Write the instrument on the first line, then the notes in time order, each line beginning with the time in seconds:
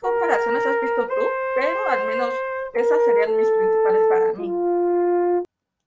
horn
0.02 A#4
1.09 C5
2.74 A#4
3.26 A4
4.38 F4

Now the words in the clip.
comparaciones has visto tú, pero al menos esas serían mis principales para mí.